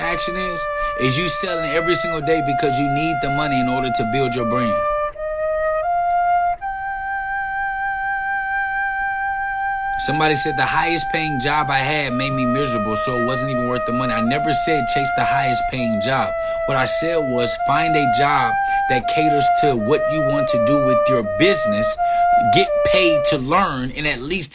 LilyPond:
\new Staff \with { instrumentName = "flute" } { \time 4/4 \tempo 4 = 82 d''2 e''4 f''4~ | f''2 d''4 dis''4 | f''4 g''2.~ | g''1~ |
g''8 dis''2. f''8~ | f''4. e''2~ e''8 | f''4 g''4 f''4 dis''4 | d''4 dis''4 f''4 d''4 | }